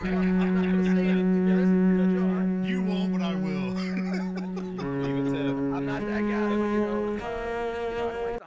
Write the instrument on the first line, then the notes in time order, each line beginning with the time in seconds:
cello
0.02 F#3
4.79 C#3
5.98 G#3
7.19 A#3